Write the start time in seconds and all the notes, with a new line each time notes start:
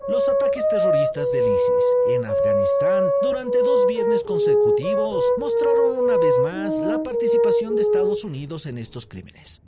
0.00 C#5
0.55 D#5
1.14 B4
2.26 C#5
3.42 B4
3.94 A#4
4.25 G#4
4.81 C#5
5.11 B4
5.38 A#4
5.94 B4
6.51 D#4
7.10 A#4
7.65 G#4